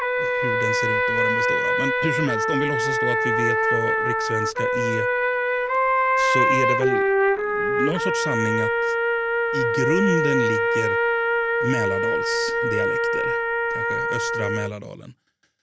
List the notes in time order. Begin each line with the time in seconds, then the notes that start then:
0.00 B4
2.27 A4
4.55 B4
5.68 C5
6.80 G4
7.37 G#4
7.95 A#4